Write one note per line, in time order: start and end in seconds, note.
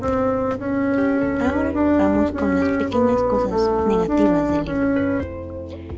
0.00 0.58 C4
0.59 1.73 C#4
1.73 2.32 D4
2.33 2.90 C#4
2.90 3.48 B3
3.50 4.06 A3
4.06 4.65 D4
4.65 5.23 C#4